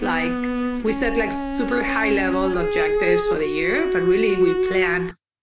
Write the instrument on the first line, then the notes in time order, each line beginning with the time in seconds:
viola
0.00 B3
0.86 C#4
2.54 G#4
3.40 F#4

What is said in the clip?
like, we set like super high level objectives for the year, but really we plan